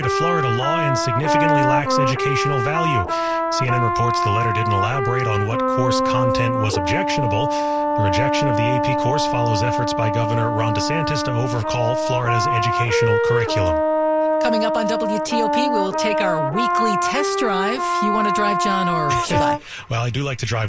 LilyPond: \new Staff \with { instrumentName = "trombone" } { \time 4/4 \tempo 4 = 98 g'4 e'4 d'4 c'8 g'8~ | g'8 f'8 e'4 f'2 | g'4 c'2 d'4~ | d'1~ |
d'2. dis'4 | f'4 ais'4 dis'2~ | dis'4 d'4 dis'4 f'4 | g'4 f'2~ f'8 d'8 | }